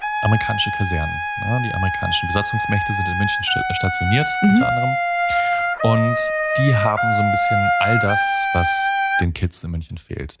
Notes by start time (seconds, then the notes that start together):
0.00 G#5
3.46 F#5
4.60 F5
5.78 D#5
6.95 F5
8.08 G5